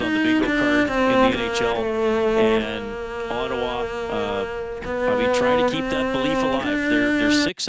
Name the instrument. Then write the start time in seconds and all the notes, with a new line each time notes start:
cello
0.00 D#4
0.46 D4
0.88 C4
1.34 A#3
1.76 A3
2.61 A#3
4.84 B3
5.72 C4
6.63 D4